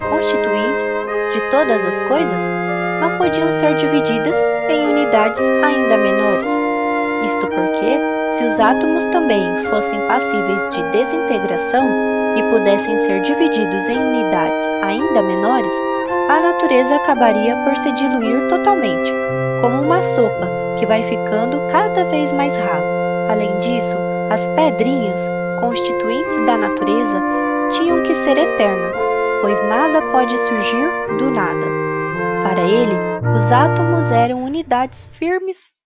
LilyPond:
<<
  \new Staff \with { instrumentName = "trumpet" } { \time 4/4 \tempo 4 = 56 c''4 dis''4 f''4 g''4 | f''4 dis''4 f''4 g''4 | gis''4 f''4 g''4 gis''4~ | gis''4 g''4 ais''4 a''4 |
g''4 e''4. f''4.~ | f''1 | c''4 d''4 dis''4 f''8 dis''8 | d''4 c''2 ais'4 | }
  \new Staff \with { instrumentName = "horn" } { \time 4/4 c''2~ c''8 d''8 dis''4 | d''4 c''4 ais'2 | gis'2 ais'4 gis'4 | ais'2 c''2 |
d''4 c''2.~ | c''1~ | c''4. b'8 c''2 | ais'2 a'4 f'4 | }
  \new Staff \with { instrumentName = "trombone" } { \time 4/4 dis'4 gis'2 ais'4~ | ais'8 gis'8 g'4 f'4 dis'4~ | dis'4 cis'2 dis'4 | ais4 dis'4 g'4 f'4 |
d'4 g'4. ais'8 a'4~ | a'1~ | a'8 g'8 f'4 g'4 f'4~ | f'4 g'4 f'8 dis'8 d'4 | }
  \new Staff \with { instrumentName = "tuba" } { \time 4/4 gis4. g8 f4 dis4 | ais4 c'4 d'4 dis'4 | c'4 cis'4 ais4 c'4 | d'4 dis'4 e'4 f'4 |
b4 c'4 c4 f4~ | f1 | f'8 dis'8 d'4 c'8 ais8 a4 | ais4 dis4 f4 ais,4 | }
>>